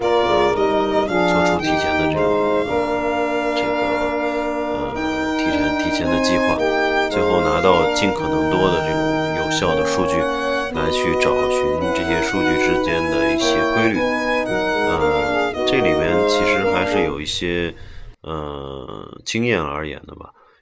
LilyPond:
<<
  \new Staff \with { instrumentName = "violin" } { \time 4/4 \tempo 4 = 112 d''4 dis''4 f''4 g''4 | f''1~ | f''4~ f''16 g''2 gis''8.~ | gis''16 g''4 f''2 g''8.~ |
g''2. fis''4 | dis''2 fis''2 | gis''4 g''4 gis''4 fis''4 | f''4 dis''4 f''2 | }
  \new Staff \with { instrumentName = "saxophone" } { \time 4/4 ais'2 gis'4 g'4 | c''4 ais'2.~ | ais'2.~ ais'16 c''8.~ | c''16 g'4 c''4 ais'4.~ ais'16~ |
ais'2 cis''2 | b'2~ b'8 ais'8 b'4~ | b'4 cis''4 b'4 ais'4~ | ais'8 gis'8 fis'4 c''4 ais'8 gis'8 | }
  \new Staff \with { instrumentName = "horn" } { \time 4/4 f'4 dis'4 d'4 dis'4~ | dis'4 d'2.~ | d'4~ d'16 dis'2~ dis'8.~ | dis'2~ dis'16 d'4 dis'8.~ |
dis'2 cis'2 | fis'2 e'4 fis'4 | e'2 dis'2 | d'4 dis'2 d'4 | }
  \new Staff \with { instrumentName = "tuba" } { \time 4/4 ais8 gis8 g4 f4 dis4 | gis4 ais2.~ | ais4~ ais16 dis'4 d'4 c'8.~ | c'16 ais4 gis4 ais4 dis8.~ |
dis2 ais2 | b2 cis'4 dis'4 | e'4 ais4 b4 fis8 gis8 | ais4 b8 ais8 gis4 ais4 | }
>>